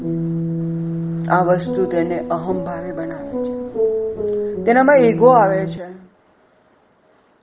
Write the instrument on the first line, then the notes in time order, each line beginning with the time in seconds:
tuba
0.00 E3
1.65 B3
2.50 C#4
3.31 B3
3.74 A3
4.16 G#3
4.54 F#3
4.93 E3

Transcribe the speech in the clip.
આ વસ્તુ તેને અહમભાવી બનાવે છે. તેનામાં ઈગો આવે છે.